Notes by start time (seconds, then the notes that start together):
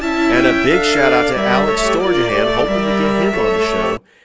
0.00 C#4 E4 E5 A5
0.36 G5
0.68 D4 A4 F5
1.02 D5
1.35 G3 A#4 E5
1.64 A3 A4 C#5
1.84 G4
1.97 A#3 F4 D5
2.31 A3 G4
2.53 A4
2.67 G3 A#4 E5
3.32 A3 A4 C#5
3.80 G4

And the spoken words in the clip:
And a big shout out to Alex Storjahan, hoping to get him on the show.